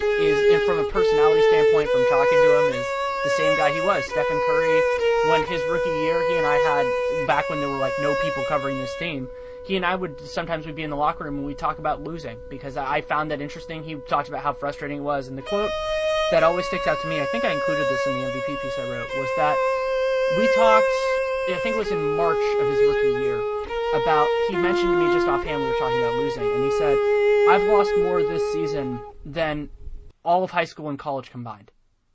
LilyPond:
\new Staff \with { instrumentName = "violin" } { \time 4/4 \tempo 4 = 66 gis'4 a'4 b'4 cis''4~ | cis''8 b'4 ais'8 b'2 | cis''2 b'2~ | b'1~ |
b'4 dis''4 cis''2~ | cis''4 c''2. | gis'2 ais'4 f'4 | ais'4 gis'2. | }